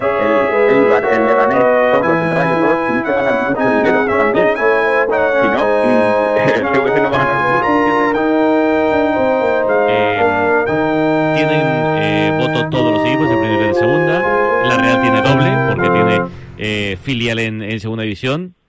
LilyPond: <<
  \new Staff \with { instrumentName = "trumpet" } { \time 4/4 \tempo 4 = 118 e''2. dis''4 | gis''2 fis''4 gis''8 fis''8 | e''8 dis''8 gis''4 fis''4 gis''4~ | gis''4 f''8 fis''8 gis''4 ais''4 |
g''2. f''4~ | f''4 g''2.~ | g''4 ais''2 gis''4~ | gis''4 g''2 f''4 | }
  \new Staff \with { instrumentName = "horn" } { \time 4/4 cis''4 b'4 cis''4 b'4~ | b'2 cis''4 gis'4~ | gis'4 cis''8 c''8 cis''4 c''4~ | c''4 gis'4 cis''8 b'8 ais'4~ |
ais'2 c''2 | ais'1~ | ais'4 dis''4 cis''8 c''4.~ | c''2~ c''8 ais'8 a'4 | }
  \new Staff \with { instrumentName = "trombone" } { \time 4/4 gis'2 fis'2 | e'2. dis'4 | cis'8 dis'8 e'4 dis'8 cis'8 dis'4~ | dis'4 cis'8 dis'8 f'2 |
dis'1 | d'4 dis'2.~ | dis'4 g'2. | f'2 e'4 c'4 | }
  \new Staff \with { instrumentName = "tuba" } { \time 4/4 cis'4 gis4 ais4 b4 | e4 e'4 cis'4 c'4 | cis'4 a2 gis4~ | gis4 cis'4 cis4 d'4 |
dis'4. d'8 c'8 ais8 gis4 | ais4 dis2.~ | dis4 dis'4 e'4 f'4 | gis8 ais8 c'4 c4 f4 | }
>>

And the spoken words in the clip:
el Eibar, el Leganés, todos, el Rayo, todos tienen que ganar mucho dinero también. Si no, mm, el CVC no va a ganar un duro, ¿entiendes? Eh, tienen eh, voto todos los equipos de primera y de segunda. La Real tiene doble porque tiene eh, filial en, en segunda división.